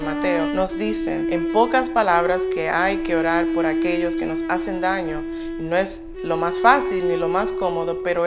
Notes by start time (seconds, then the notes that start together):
0.00 D4
0.70 E4
2.07 F#4
2.74 E4
6.14 F#4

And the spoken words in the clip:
Mateo nos dicen en pocas palabras que hay que orar por aquellos que nos hacen daño y no es lo más fácil ni lo más cómodo, pero